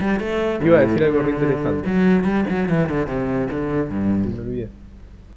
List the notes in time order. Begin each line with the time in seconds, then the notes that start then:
0.00 G3
0.19 A3
0.63 A2
1.01 D3
1.85 F#3
2.24 G3
2.49 F#3
2.68 E3
2.89 D3
3.07 C3
3.50 D3
3.90 G2